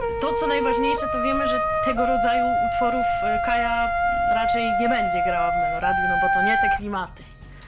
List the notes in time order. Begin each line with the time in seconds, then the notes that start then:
0.00 A#4
0.97 D#5
1.95 F5
5.80 G5